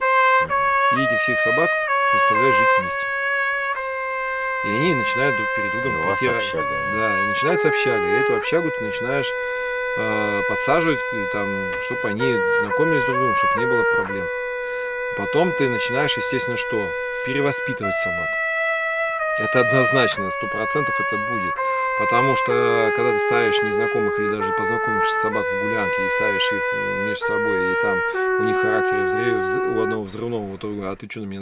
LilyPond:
\new Staff \with { instrumentName = "trumpet" } { \time 4/4 \tempo 4 = 64 c''8 cis''8 dis''4 cis''8 c''8 cis''4 | c''2. cis''4 | gis'4 b'2.~ | b'4 ais'8 b'8 cis''8 ais'8 b'4~ |
b'2. e''4~ | e''8 dis''4 cis''4. c''4 | gis'2 a'4 b'4~ | b'4 ais'4 fis'2 | }